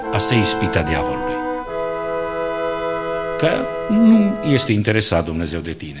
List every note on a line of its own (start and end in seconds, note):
0.00 0.81 A3
0.00 0.80 E4
0.00 0.83 C5
0.00 1.66 F#5
0.80 1.65 B3
0.80 1.61 D#4
0.80 4.68 B4
1.65 4.68 E3
1.65 4.68 G#4
1.65 4.68 E5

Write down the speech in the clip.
Asta e ispita diavolului. Că nu este interesat Dumnezeu de tine.